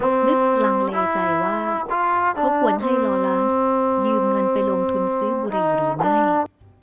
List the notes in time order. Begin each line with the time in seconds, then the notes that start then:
0.00 C4
0.92 E4
1.90 F4
2.35 D4
2.80 C4
5.50 D#4
6.02 D4